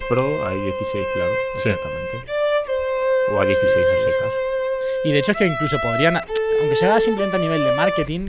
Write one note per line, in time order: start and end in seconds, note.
0.00 2.23 C5
2.27 2.67 D5
2.67 5.33 C5
5.33 6.23 E5
6.28 7.17 A4
7.17 8.07 D5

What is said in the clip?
Pro, A16, claro, Sí. exactamente. O A16 a sí, secas. Y de hecho es que incluso podrían, aunque sea simplemente a nivel de marketing,